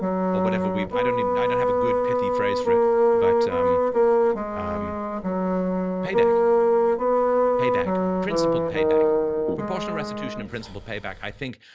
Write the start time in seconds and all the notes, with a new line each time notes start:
0.00 F#3
0.90 B3
2.64 A#3
3.48 B3
3.93 A#3
4.34 G#3
5.23 F#3
6.12 A#3
6.97 B3
7.85 F#3
8.28 E3
8.72 D#3
9.57 G#3